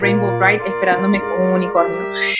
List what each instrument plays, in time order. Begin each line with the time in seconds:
0.00 tuba A#2, trombone A#3, horn F4, trumpet D5
0.58 tuba A#3, trombone F4, horn A#4
1.20 tuba G#3
1.75 tuba G3, trombone G4, trumpet E5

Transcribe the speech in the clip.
Rainbow Bright esperándome con un unicornio.